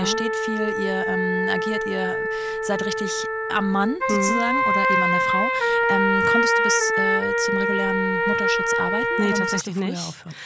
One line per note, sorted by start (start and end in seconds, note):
0.00 4.00 A4
4.00 5.60 C5
5.60 6.80 A#4
6.80 7.20 A4
7.20 9.60 A#4